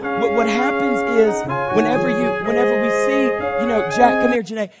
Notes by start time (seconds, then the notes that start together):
0.00 C#4 G#4 F5
1.23 D#4 F#5
1.43 C#3 F4 C#5 G#5
1.68 D#3 F#4
1.94 F3 G#4
2.19 F#3
2.41 G#3 C5 D#5
3.38 C#4 C#5 F5
3.66 F#5
3.90 D#5 G#5
4.00 C4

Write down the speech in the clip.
What, what, happens is whenever you, whenever we see, you know, Jack, come here, Janae.